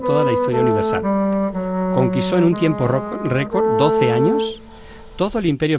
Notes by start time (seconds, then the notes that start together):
0.00 B3
0.51 A3
1.01 G3
1.52 F#3
2.50 G#3
3.50 A3